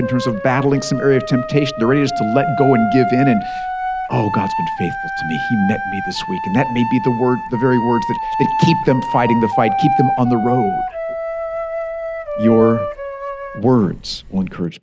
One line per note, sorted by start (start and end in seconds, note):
0.00 0.32 C5
0.32 0.66 C#5
0.69 2.06 D#5
2.06 3.39 F5
3.39 4.07 F#5
4.08 4.76 A5
4.76 6.13 G5
6.13 7.49 A5
7.51 8.17 A#5
8.17 8.85 A5
8.86 9.51 A#5
9.51 10.20 G5
10.22 10.91 F#5
10.91 12.26 E5
12.26 12.94 D5
12.96 13.64 C#5